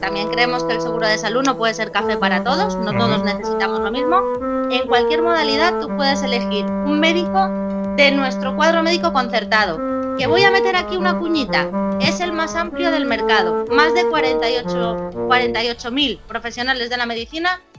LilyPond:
\new Staff \with { instrumentName = "bassoon" } { \time 4/4 \tempo 4 = 123 e1 | a8 g8 fis4 g4 a4 | b4 c'4 ais4 a4 | g1~ |
g1 | c'4 ais4 gis8 g8 gis8 f8 | g4 gis4 cis'4 a4 | ais4 dis4 f4 ais,4 | }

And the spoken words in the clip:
también creemos que el seguro de salud no puede ser café para todos, no todos necesitamos lo mismo. En cualquier modalidad tú puedes elegir un médico de nuestro cuadro médico concertado. Que voy a meter aquí una cuñita. Es el más amplio del mercado. Más de 48 48.000 profesionales de la medicina